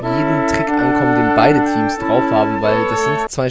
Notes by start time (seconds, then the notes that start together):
0.00 C#4 E4 A4 E5
0.65 D4 F#5
1.64 G5
1.97 C#4 E4 A5
2.60 B3 A4 C#5
2.96 A3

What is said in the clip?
jeden Trick ankommen, den beide Teams drauf haben, weil das sind zwei